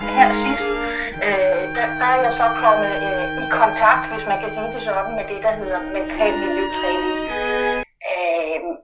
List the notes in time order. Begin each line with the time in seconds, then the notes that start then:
0.00 G#3 D#4 B4 F5
0.28 A#4
0.55 A#3 D4 G#4
0.83 A#4
1.10 D#3 D#4 G5
5.62 D#4
6.14 D4 F4 A#5
6.70 D#4 F#4 D#5
7.29 B3 G#4 G#5